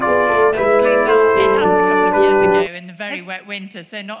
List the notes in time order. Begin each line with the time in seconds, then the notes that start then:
0.00 F4 G#4 D5
0.07 B3
0.28 A3 A4
0.54 G#3 E4 B4 E5
0.84 D5
1.05 A3 A4 C5
1.35 G3
1.59 F#3 D4 D5
2.12 G3 G4 B4
2.42 F#3